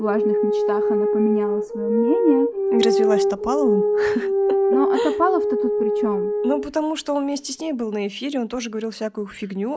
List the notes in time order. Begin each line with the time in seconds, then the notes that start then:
0.00 G#4
1.69 A#4
2.52 G4
3.37 G#4
4.18 G4
5.02 G#4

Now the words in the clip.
влажных мечтах она поменяла свое мнение. Развелась Топаловым. Но а Топалов-то тут при чем? Ну, потому что он вместе с ней был на эфире, он тоже говорил всякую фигню,